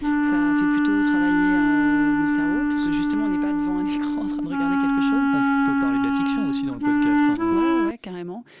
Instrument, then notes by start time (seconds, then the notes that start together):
clarinet
0.01 D4
4.49 C#4
6.80 D4
7.36 E4